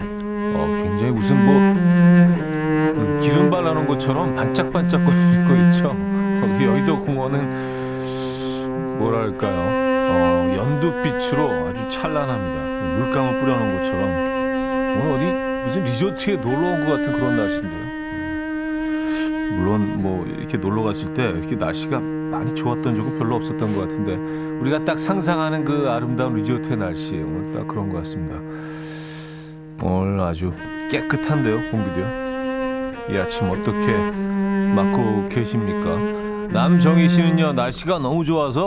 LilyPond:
\new Staff \with { instrumentName = "cello" } { \time 4/4 \tempo 4 = 51 gis4 g8 f8 dis8 d8 c4 | f4 g4 c2 | c'4 b4 c'2~ | c'2 d'4 dis'4~ |
dis'4 dis2.~ | dis1~ | dis2 dis'4 c'4 | ais8 gis8 g4 gis4 f4 | }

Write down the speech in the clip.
어, 굉장히 무슨 뭐 음, 기름 발라놓은 것처럼 반짝반짝거리는 거 있죠. 여의도 공원은 뭐랄까요? 어, 연두빛으로 아주 찬란합니다. 물감을 뿌려놓은 것처럼. 오늘 어디 무슨 리조트에 놀러 온것 같은 그런 날씨인데요. 어. 물론 뭐 이렇게 놀러 갔을 때 이렇게 날씨가 많이 좋았던 적은 별로 없었던 것 같은데 우리가 딱 상상하는 그 아름다운 리조트의 날씨 오늘 딱 그런 것 같습니다. 오늘 아주 깨끗한데요 공기도요. 이 아침 어떻게 맞고 계십니까? 남정희 씨는요, 날씨가 너무 좋아서